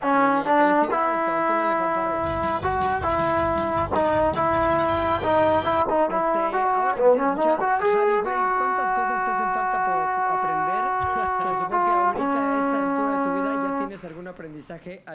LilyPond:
\new Staff \with { instrumentName = "trombone" } { \time 4/4 \tempo 4 = 138 cis'4 d'4 e'2~ | e'2 fis'4 e'4~ | e'4 dis'4 e'2 | dis'4 e'8 dis'8 e'4 fis'4 |
b8 cis'8 dis'8 fis'8 gis'4 fis'4~ | fis'1~ | fis'2. f'4 | cis'1 | }